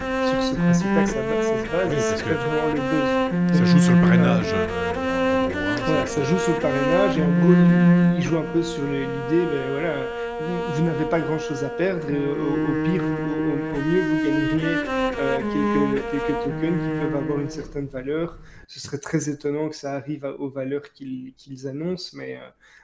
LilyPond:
\new Staff \with { instrumentName = "cello" } { \time 4/4 \tempo 4 = 109 c'4 f8 g8 a4 ais8 a8 | ais4 c'4 f2 | a8 ais8 c'4 d'8 c'8 ais4 | c'4 f2 ais4~ |
ais1~ | ais2 dis2~ | dis4 dis'4. d'8 c'8 ais8 | gis4 ais4 dis2 | }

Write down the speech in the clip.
sur ce principe-là que ça, ça, se base. Oui, parce que... fait vraiment le buzz ça joue sur le parrainage, euh, euh, en gros. Hein, ça joue sur le parrainage et en gros, il, joue un peu sur l'idée, ben voilà, vous n'avez pas grand-chose à perdre et au, pire, au, mieux, vous gagneriez euh, quelques, quelques tokens qui peuvent avoir une certaine valeur. Ce serait très étonnant que ça arrive aux valeurs qu'ils annoncent, mais